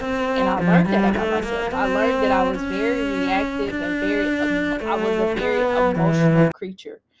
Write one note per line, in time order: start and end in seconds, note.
0.00 0.57 C4
0.60 0.85 F3
0.85 1.13 G3
1.17 1.43 A3
1.43 1.71 A#3
1.71 2.54 C4
2.54 3.67 C#4
3.70 4.80 D4
4.80 5.36 A3
5.40 5.95 B3
5.95 6.52 E3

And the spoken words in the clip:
and i learned that about myself. I learned that i was very reactive and very um, i was a very emotional creature